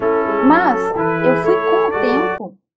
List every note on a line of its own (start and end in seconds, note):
0.00 0.24 A3
0.00 0.93 C#4
0.00 0.46 E4
0.00 0.97 A4
0.26 0.46 G#3
0.46 0.94 F#3
0.46 0.72 F#4
0.72 1.18 A4
0.95 1.42 E3
0.95 1.92 E4
0.95 1.44 B4
1.18 1.42 G#4
1.42 1.90 A3
1.42 2.38 A4
1.42 1.91 C#5
1.91 2.12 G#3
1.91 2.38 F#4
1.91 2.38 D5
2.12 2.36 F#3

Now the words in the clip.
Mas eu fui com o tempo